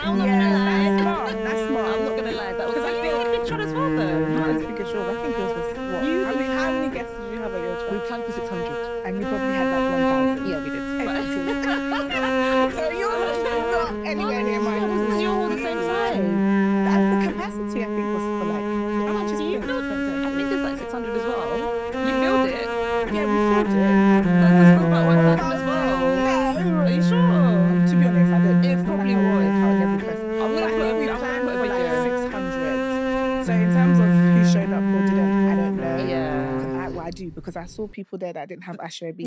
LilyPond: \new Staff \with { instrumentName = "cello" } { \time 4/4 \tempo 4 = 52 g4 a4 ais4 dis4 | ais4 c'4 ais2 | c'4 cis'4. c'8 ais4 | gis4. ais8 g4 gis4~ |
gis4 cis'4 ais4 c'8 ais8 | gis8 g8 f8 e8 c'4 f4~ | f4 g4 a4 b4 | c'4 f4 g4 c4 | }